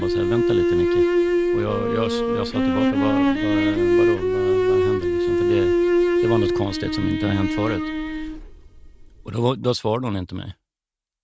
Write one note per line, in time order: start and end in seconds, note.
0.00 1.67 F4
1.67 2.50 A#3
2.53 2.93 C4
2.93 3.34 C#4
3.34 3.75 D#4
3.75 4.17 F4
4.18 5.00 F#4
5.00 6.67 F4
6.68 8.34 D#4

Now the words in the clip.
bara så här, vänta lite Nicke. Och jag, jag, jag sa tillbaka, vad, vad, vadå, vad, vad händer liksom? För det, det var något konstigt som inte har hänt förut. Och då, då svarade hon inte mig.